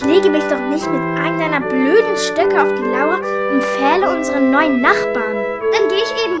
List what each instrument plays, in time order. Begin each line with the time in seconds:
0.00 tuba G3, trombone D4, horn G4, trumpet B4
0.79 tuba E3, trombone E4, trumpet C5
1.58 tuba F#3, trombone D4, horn A4, trumpet D5
2.36 tuba G3, horn G4, trumpet B4
2.79 horn A4, trumpet C5
3.19 trombone G4, horn B4, trumpet D5
3.99 tuba C4, horn C5, trumpet E5
4.81 tuba G#3, trombone E4, horn B4
5.59 tuba A3, horn A4, trumpet C#5